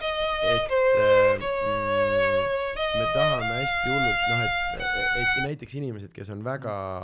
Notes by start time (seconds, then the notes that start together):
0.00 D#5
0.68 C5
1.40 C#5
2.76 D#5
3.40 F5
4.79 F#5